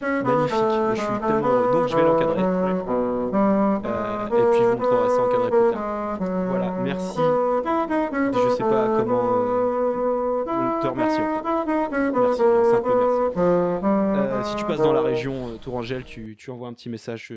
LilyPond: \new Staff \with { instrumentName = "bassoon" } { \time 4/4 \tempo 4 = 126 cis'8 b8 a4 gis8 a8 b4 | e4 fis4 b,4 g4 | gis4 ais4 b4. ais8 | gis4 fis2 b4 |
e'8 dis'8 cis'8 b8 a4 b4~ | b2 e'4 dis'4 | e'8 dis'8 cis'8 b8 ais4 b4 | f4 g4 gis4 dis4 | }